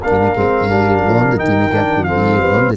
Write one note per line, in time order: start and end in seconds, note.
0.00 0.35 A#3
0.00 0.36 D4
0.00 2.05 A#4
0.00 1.38 F5
0.35 0.69 G#3
0.35 0.69 C4
0.69 1.04 G3
0.69 1.36 D4
1.05 1.39 F3
1.36 2.05 D#3
1.36 1.70 D#4
1.36 2.04 G5
1.72 2.06 D4
2.04 2.38 F3
2.04 2.72 C4
2.04 2.40 A4
2.04 2.72 F5
2.38 2.72 G3
2.38 2.72 B4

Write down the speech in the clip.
tiene que ir, dónde tiene que acudir, dónde